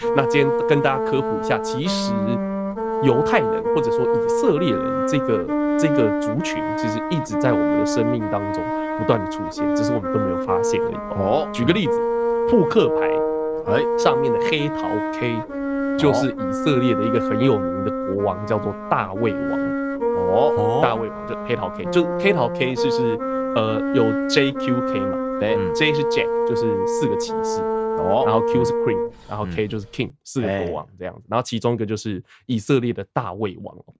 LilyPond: \new Staff \with { instrumentName = "bassoon" } { \time 4/4 \tempo 4 = 66 ais4 a4 g4 a4 | ais4 c'4 d'4 dis'4 | d'4 dis'4. d'8 c'8 ais8 | gis4 ais4 dis4 ais4 |
dis'4 cis'4 c'2 | gis4 cis'4 ais4 gis4 | f4 ais8 c'8 cis'4 c'4 | ais2 a4 ais4 | }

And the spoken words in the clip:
那今天跟大家科普一下，其实犹太人或者说以色列人这个。这个族群其实一直在我们的生命当中不断的出现，只是我们都没有发现而已。哦，举个例子，扑克牌 哎上面的黑桃 K 就是以色列的一个很有名的国王，叫做大卫王。哦，大卫王就黑桃 K，就黑桃 K 是是 呃有 JQK 嘛？对，J 是 Jack，就是四个骑士。哦，然后 Q 是 Queen，然后 K 就是 King，四个国王这样子，然后其中一个就是以色列的大卫王